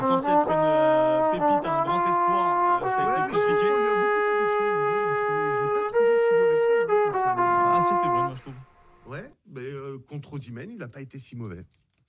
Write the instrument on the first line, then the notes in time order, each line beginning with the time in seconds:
trombone
0.00 C4
0.22 D4
0.48 D#4
1.39 D4
1.63 E4
1.86 F4
2.83 F#4
3.32 G#4
5.92 A#4
6.87 G#4
7.13 F#4
7.37 F4